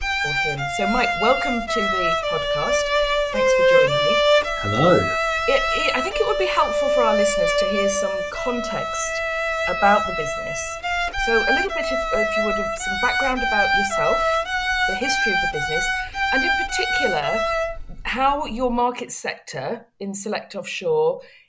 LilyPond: \new Staff \with { instrumentName = "violin" } { \time 4/4 \tempo 4 = 108 g''4 f''2 e''4 | d''2 c''4 d''4 | e''2. d''4~ | d''2. e''4~ |
e''2.~ e''8 f''8 | g''4 e''2 fis''4 | g''4 e''4 fis''4 g''4 | fis''4 g''4 fis''4 e''4 | }